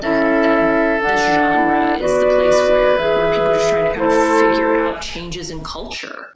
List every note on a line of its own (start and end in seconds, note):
0.00 0.98 C#4
0.00 1.00 E4
0.00 1.98 A4
0.00 1.00 E5
1.00 1.49 D4
1.00 1.99 D4
1.00 2.00 F#5
1.53 2.00 E4
1.99 2.97 B3
1.99 2.98 F#4
1.99 3.96 B4
1.99 2.97 D5
2.97 3.93 E3
2.97 3.96 G#4
2.97 3.95 E5
3.93 4.92 A3
3.93 4.94 E4
3.93 4.97 A4
3.93 4.96 C5